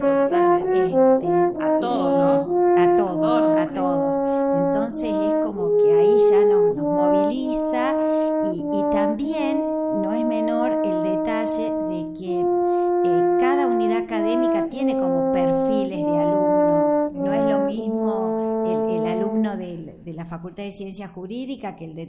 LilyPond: \new Staff \with { instrumentName = "horn" } { \time 4/4 \tempo 4 = 98 cis'8 f'8 fis'8 c'8 f'8 dis'8 cis'4 | f'4 dis'4 cis'2 | dis'4 gis'2 d'4 | dis'2 d'4 dis'4~ |
dis'1 | f'2. e'4 | c'2 d'2 | cis'4 a2. | }